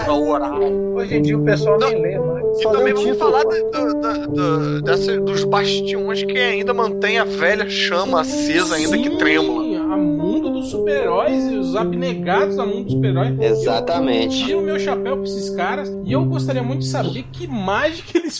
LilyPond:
\new Staff \with { instrumentName = "tuba" } { \time 4/4 \tempo 4 = 112 d'4 g4 d4 a4 | b8 a8 gis4 a4 d'4 | d4 g2.~ | g2. c'8 d'8 |
dis'8 d'8 dis'4. d'8 dis'8 c'8 | gis8 ais8 c'4 f4 g4 | c4 a8 b8 c'4 g4~ | g2 c2 | }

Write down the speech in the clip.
oral. Hoje em dia o pessoal Não. nem lê mais. E Só também o vamos título, falar do- do- do- dessa- dos bastiões que ainda mantém a velha chama acesa, ainda que Sim, trêmula. A mundo dos super-heróis, os abnegados a mundo dos super-heróis. Exatamente. Tiro meu chapéu pra esses caras e eu gostaria muito de saber que mágica eles